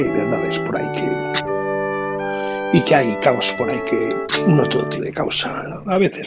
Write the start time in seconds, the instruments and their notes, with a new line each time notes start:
0.00 tuba E3, trombone C#4, horn G4, trumpet E5
0.70 tuba D3, trombone D4, horn F#4, trumpet F#5
1.43 tuba G3, horn B4, trumpet D5
2.18 trumpet G5
2.87 trumpet E5
3.59 tuba A3, trombone C#4, horn A4
3.96 horn G4
4.28 tuba D3, trombone A3, horn F#4, trumpet D5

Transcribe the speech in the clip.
hay verdades por ahí que. y que hay caos por ahí que no todo tiene causa. A veces